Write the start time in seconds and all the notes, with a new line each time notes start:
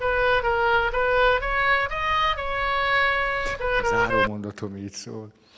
0.00 B4
0.43 A#4
0.92 B4
1.41 C#5
1.89 D#5
2.36 C#5
3.60 B4
3.82 A#4
4.09 C5